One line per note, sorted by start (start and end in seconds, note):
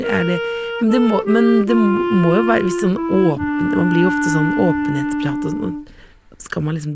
0.00 0.83 A#4
0.86 1.24 A4
1.24 1.66 G4
1.66 2.91 F4
2.92 3.34 E4
3.34 5.84 D4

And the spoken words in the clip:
er det Men det må, men det må jo være hvis sånn åpen Man blir jo ofte sånn åpenhetsprat og sånn. Skal man liksom